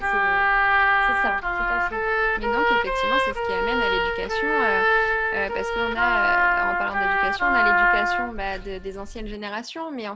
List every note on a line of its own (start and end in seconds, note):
0.00 1.42 G4
1.42 1.89 F4
1.91 2.38 A4
2.42 2.85 A#4
2.85 3.33 C5
3.35 4.28 A#4
4.28 5.47 A4
5.48 5.96 A#4
5.96 6.91 F4
6.92 7.39 G4
7.39 8.34 F4